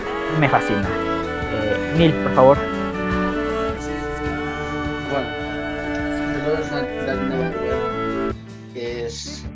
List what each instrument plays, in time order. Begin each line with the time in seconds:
0.00 cello A#3 E4, clarinet G#4, oboe C#5
0.42 cello B3 D4, oboe G5
0.82 cello C#4 E4, clarinet A4, oboe E5
1.25 cello D4, oboe F#5
1.47 cello C#4
1.66 cello B3, clarinet B4
1.91 cello A3
2.08 cello G3, oboe E5
2.49 cello A3 C#4, clarinet A4
2.70 cello G3
2.92 cello F#3 D4, oboe D5
3.33 cello A3, oboe E5
3.54 cello C#4
3.74 cello D3 D4, oboe F#5
5.86 cello D4
6.45 cello C#4
6.68 cello B3, clarinet B4
6.89 cello A3
7.10 cello G3, oboe E5
7.30 cello E3, clarinet G4, oboe F#5
7.41 oboe G5
7.50 cello A3, clarinet A4, oboe E5
7.70 cello B3
7.90 cello A2 C#4
8.12 clarinet G4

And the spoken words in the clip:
Me fascina. Eh, Neil, por favor. Bueno, The Lovers That Never Were es